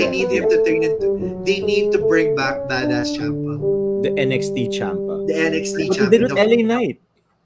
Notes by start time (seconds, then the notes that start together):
0.00 C4
0.18 B3
0.42 A3
0.99 G3
1.20 F#3
1.61 G#3
2.00 A3
2.42 C#4
2.80 D4
3.19 D3
3.61 G3